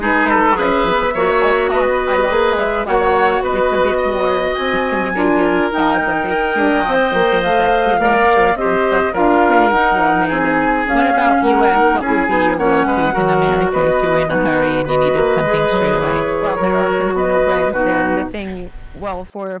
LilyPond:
<<
  \new Staff \with { instrumentName = "flute" } { \time 4/4 \tempo 4 = 105 b'4 e''2 dis''4~ | dis''8 e''8 fis''4 dis''2 | gis''2 g''2~ | g''4 f''2 dis''4 |
f''4 fis''4 gis''4 f''4 | fis''4 gis''4 fis''2 | dis''4 b'4 dis''2 | cis''2 dis''4 b'4 | }
  \new Staff \with { instrumentName = "oboe" } { \time 4/4 gis'8 a'8 b'4 cis''4 b'4~ | b'4 cis''4 b'4 dis''4~ | dis''4 ais'2 dis''4~ | dis''2 d''4 c''4 |
ais'2 gis'2 | ais'4 gis'4 cis''8 b'8 ais'4 | b'4 fis'4 b'2~ | b'4 ais'4 b'4 fis'4 | }
  \new Staff \with { instrumentName = "clarinet" } { \time 4/4 dis'4 gis'4 fis'2 | gis'4 fis'2.~ | fis'4 f'4 dis'4 ais'4 | c''2 ais'4 g'4 |
f'4 dis'2 cis'4~ | cis'8 dis'8 e'8 dis'8 cis'4 fis'4~ | fis'4 dis'4 fis'4 gis'4~ | gis'4 fis'2 dis'4 | }
  \new Staff \with { instrumentName = "bassoon" } { \time 4/4 gis4 cis'8 b8 ais4 b4 | ais8 gis8 ais4 b2 | c'4 d'4 dis'4. d'8 | c'8 ais8 a4 ais4 c'4 |
d'4 dis'4 c'4 cis'4 | ais4 cis'8 b8 ais8 gis8 fis4 | b4 b,4 b8 ais8 gis8 fis8 | e4 fis4 b4 b,4 | }
>>